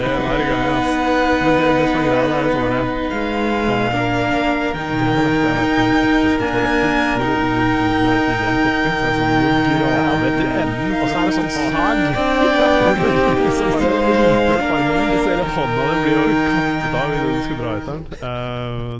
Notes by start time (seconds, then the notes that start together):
0.00 B3 D#4 B4 F#5
3.09 G#3 F5
3.91 A#3 D4 A#4
4.73 D#3 D#4 G5
5.58 D#4
6.39 A#3 D4 G#5
7.19 D#4 G5
8.86 D#3
10.51 D#4
10.89 F5
11.31 G5
11.72 D4
12.13 C4 D4 D5
12.54 B3
12.96 C4 D#4 G4
13.37 A#3
13.78 G#3 C5 F5
14.58 A#3 D4 A#4
15.41 D#3 D#4 G5